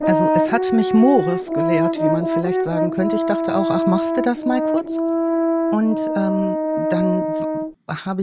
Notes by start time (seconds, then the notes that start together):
0.00 D#4
0.48 F#4
1.46 E4
1.95 D#4
2.20 E4
2.43 F#4
2.67 D#4
2.88 E4
4.34 D#4
4.84 E4
5.79 D#4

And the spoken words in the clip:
also es hat mich Moris gelehrt, wie man vielleicht sagen könnte. Ich dachte auch, ach, machst du das mal kurz? Und ähm, dann habe